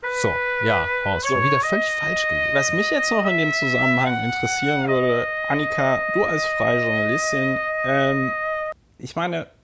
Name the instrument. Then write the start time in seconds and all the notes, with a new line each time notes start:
trumpet
0.03 B4
1.23 C#5
1.62 D#5
3.24 E5
4.05 F#5
4.87 D#5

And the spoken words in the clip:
So, ja, Horst, so. schon wieder völlig falsch gelegt. Was mich jetzt noch in dem Zusammenhang interessieren würde, Annika, du als freie Journalistin, ähm, ich meine,